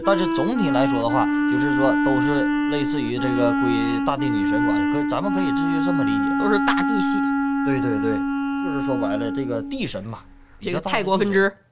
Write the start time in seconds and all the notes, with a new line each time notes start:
0.00 E4
0.51 C#4
1.05 D4
3.13 C#4
4.14 D4
5.18 C#4